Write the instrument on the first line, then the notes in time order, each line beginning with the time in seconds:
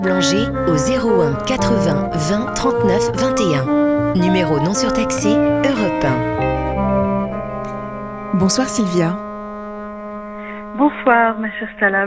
bassoon
0.01 C#4
0.52 C4
1.06 A#3
1.31 G#3
1.57 G3
2.09 G#3
2.61 A#3
3.14 C4
3.64 D4
4.17 D#4
4.73 C4
5.21 D4
5.74 D#4
6.75 G3
7.30 G#3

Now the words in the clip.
Blanger au 01 80 20 39 21. Numéro non surtaxé, Europe 1. Bonsoir Sylvia. Bonsoir ma chère Sala,